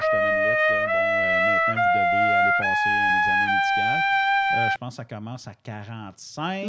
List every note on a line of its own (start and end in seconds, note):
0.00 0.87 D#5
0.87 1.74 E5
1.75 2.61 F5
2.61 3.47 G#5
3.47 4.76 G5